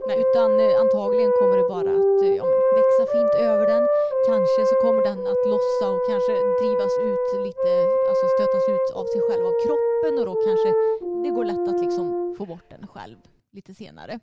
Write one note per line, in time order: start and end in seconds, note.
0.00 1.02 C5
1.02 1.71 B4
1.71 2.39 G4
2.39 3.07 C5
3.07 4.10 D5
4.10 5.14 C5
5.14 7.56 B4
7.56 8.94 C5
8.95 10.30 A#4
10.30 10.99 A4
11.01 12.39 F4